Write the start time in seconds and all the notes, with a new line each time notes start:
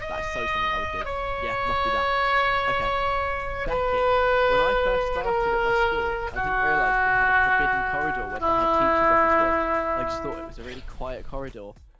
0.00 D#5
1.05 C#5
3.68 B4
5.24 A#4
6.34 F#4
8.39 E4